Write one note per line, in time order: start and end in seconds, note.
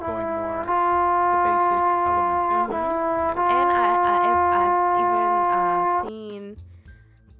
0.00 0.66 E4
0.66 2.69 F4
2.71 3.36 E4
3.36 6.05 F4